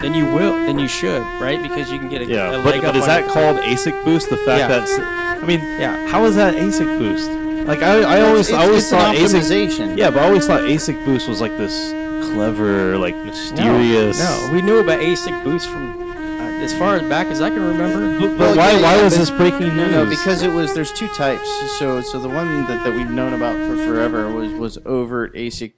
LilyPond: \new Staff \with { instrumentName = "cello" } { \time 4/4 \tempo 4 = 78 e'4 f'2 g'4~ | g'4. gis'8 g'8 f'8 dis'4~ | dis'2 d'4 dis'4~ | dis'4 d'4 dis'2~ |
dis'2 f'2~ | f'4 dis'2.~ | dis'4 cis'8 dis'8 f'8 g'8 gis'4~ | gis'4 f'4 dis'2 | }